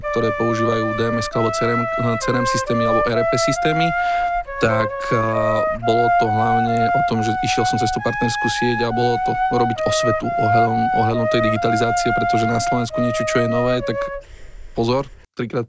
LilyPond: \new Staff \with { instrumentName = "flute" } { \time 4/4 \tempo 4 = 135 d''2. e''4~ | e''4 c''4 d''4 e''4 | f''2 cis''8 c''8 cis''4 | dis''4 f''4 fis''4 f''4 |
fis''2 gis''2 | fis''2 dis''4 f''4 | fis''4 dis''4 f''2~ | f''4 dis''2 cis''4 | }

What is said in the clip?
ktoré používajú DMS alebo CRM, CRM systémy alebo RP systémy, tak bolo to hlavne o tom, že išiel som cez tú partnerskú sieť a bolo to robiť osvetu ohľadom, ohľadom tej digitalizácie, pretože na Slovensku niečo, čo je nové, tak pozor, trikrát